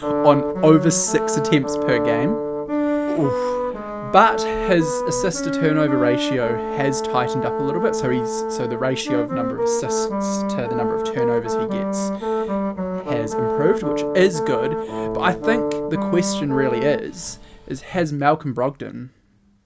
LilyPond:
\new Staff \with { instrumentName = "bassoon" } { \time 4/4 \tempo 4 = 113 d4 fis4 a4 d4~ | d4 d'4 b4 gis4 | a4 b4 cis'4 d'4 | a1~ |
a4 d'8 c'8 ais8 a8 g4 | a4 ais8 a8 g4 a8 g8 | fis8 d8 a4 d4 a4 | a,4 d4 g4 a4 | }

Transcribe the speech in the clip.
on over six attempts per game. Oof. But his assist to turnover ratio has tightened up a little bit. So he's so the ratio of number of assists to the number of turnovers he gets has improved, which is good. But I think the question really is is has Malcolm Brogdon